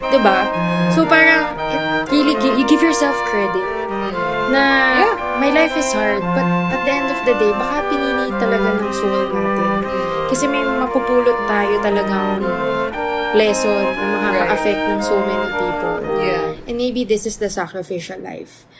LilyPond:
<<
  \new Staff \with { instrumentName = "oboe" } { \time 4/4 \tempo 4 = 116 g''4 gis''4 f''4 g''4 | f''8 dis''8 d''2~ d''8 dis''8 | f''4 d''4 g''2 | a''2. g''4 |
f''4 dis''4 d''4 dis''4 | f''4 d''2 dis''4 | f''4 g''4 gis''2 | g''4 f''2 dis''4 | }
  \new Staff \with { instrumentName = "saxophone" } { \time 4/4 c''2 ais'2 | c''4 ais'2. | c''4 ais'4 d''4 c''4~ | c''2 d''2 |
c''8 b'8 c''4 b'4 c''4~ | c''4 ais'2. | c''4 ais'4 c''4 ais'4~ | ais'4 c''4 ais'8 gis'8 g'4 | }
  \new Staff \with { instrumentName = "trombone" } { \time 4/4 dis'2 d'4 dis'4 | c'8 f'2~ f'8 g'4 | f'2~ f'8 d'8 e'4 | f'2. g'4~ |
g'1 | f'2. dis'8 d'8 | c'4 d'4 dis'4 f'4 | dis'2 d'4 ais4 | }
  \new Staff \with { instrumentName = "cello" } { \time 4/4 c'4 f4 ais4 dis4 | a4 ais2 a8 g8 | a4 ais4 b4 c'4 | f4 f'8 e'8 d'8 c'8 b4 |
g4 c'4 g4 c'8 ais8 | a4 ais4 gis4 g4 | a4 ais4 c'4 d'4 | dis'4 gis4 ais4 dis4 | }
>>